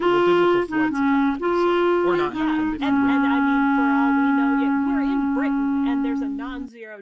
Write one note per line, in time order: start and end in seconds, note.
0.00 0.67 F4
0.67 0.90 D#4
0.90 1.36 C#4
1.39 2.30 F4
2.30 2.76 D#4
2.76 6.68 C#4